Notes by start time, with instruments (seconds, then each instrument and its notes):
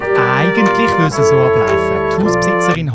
0.00 tuba G3, trombone G4, horn A#4, trumpet D5
0.55 trombone F4
1.11 tuba A3, trombone E4, horn A4, trumpet C#5
1.66 tuba G3
2.22 tuba F3, trombone F4, trumpet D5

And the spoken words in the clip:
Eigentlich würde es so ablaufen. Die Hausbesitzerin